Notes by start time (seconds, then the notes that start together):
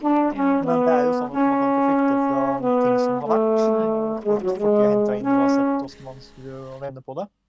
0.00 D4
0.33 C#4
0.63 B3
1.30 C#4
2.60 B3
3.23 A3
4.22 G#3
4.41 F#3
4.57 G#3
5.21 C#4